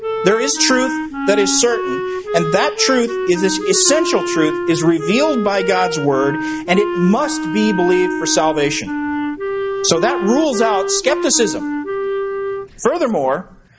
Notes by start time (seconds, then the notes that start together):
0.00 A4
0.53 D#4
1.09 C#4
1.67 F#4
2.23 G#4
2.75 A4
3.05 F#4
3.32 D#4
3.59 G#4
3.73 F#4
3.83 F4
4.96 G#4
5.53 A#4
6.08 D#4
6.64 F4
7.16 D#4
8.82 D4
9.37 G4
9.91 F4
10.49 G4
11.02 F4
11.30 D#4
11.57 D4
11.84 G4